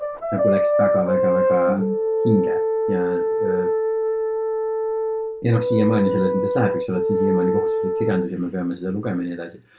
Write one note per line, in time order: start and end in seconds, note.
0.00 0.17 D5
0.21 0.38 E5
0.38 1.06 D5
1.06 1.76 C5
1.78 5.49 A4
5.49 6.90 B4
6.90 8.32 A4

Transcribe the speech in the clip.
nagu läks väga-väga-väga Mhm. Hinge ja öö, ja noh, siiamaani selles mõttes läheb, eks ole, et see on siiamaani kohustuslik kirjandus ja me peame seda lugema ja nii edasi.